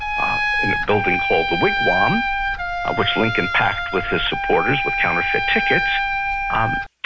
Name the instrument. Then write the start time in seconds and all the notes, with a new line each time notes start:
oboe
0.00 G#5
0.88 G5
2.58 F5
4.30 G5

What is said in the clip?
uh, in a building called the Wigwam, uh, which Lincoln packed with his supporters with counterfeit tickets, um,